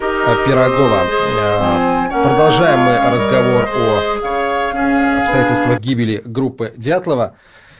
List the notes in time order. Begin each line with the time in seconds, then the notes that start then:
0.00 D#4 G4 A#4 D#5
0.52 C4 C5
1.06 G#3 G#4
1.57 F3 C4 G#5
2.09 A#3 C#4 C#5 F#5
2.35 D#4
2.63 G#3 F4 F5
2.92 C#4
3.12 G3 A#4 D#5
3.65 G#3 G#4 C5
4.21 C#3 C#5 F5
4.72 C#4 G#4
5.25 B3 D4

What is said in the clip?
э, Пирогова. Э, продолжаем мы разговор о обстоятельствах гибели группы Дятлова.